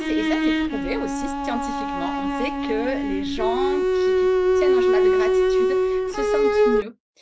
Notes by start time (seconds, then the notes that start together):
0.00 D#4
0.69 C#4
3.38 F#4
6.14 G#4